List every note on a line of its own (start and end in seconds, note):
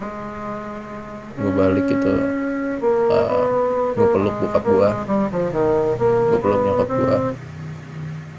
0.00 1.33 G#3
1.36 2.81 C#4
2.81 3.26 A#3
3.26 3.94 B3
3.96 4.18 A#3
4.18 4.63 G#3
4.63 4.82 A#3
4.82 5.05 G#3
5.06 5.29 G3
5.31 5.52 F3
5.52 5.97 D#3
5.98 6.40 A#3
6.40 6.86 B3
6.88 7.33 C4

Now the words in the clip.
Gue balik itu uh, gue peluk bokap gue gue peluk nyokap gue